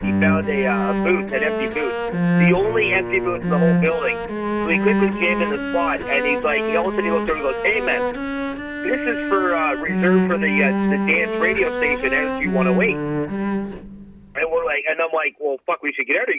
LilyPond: \new Staff \with { instrumentName = "cello" } { \time 4/4 \tempo 4 = 140 g,4 g2 a4 | ais4 f4 ais,2 | f4 ais4 gis4 g4 | gis4 cis'4 b4 a4 |
gis4 ais4 b4 cis'4 | d'2. fis4 | g2 a4 b4 | c'4 fis4 d4 g4 | }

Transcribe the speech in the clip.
He found a, uh, a booth, an empty booth, the only empty booth in the whole building. So he quickly jammed in the spot, and he's like, he all of a sudden he looked over and goes, "Hey man, this is for uh, reserved for the uh, the dance radio station Energy 108." And we're like, and I'm like, well, fuck, we should get out of here.